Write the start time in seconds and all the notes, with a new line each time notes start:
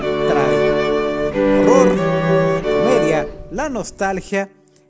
0.00 D3 A3 F#4 D5
1.31 G3 D4 B4
1.66 F#3
1.96 E3 G4 C#5
2.61 D3 A3 F#4 D5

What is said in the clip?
trae el horror, la comedia, la nostalgia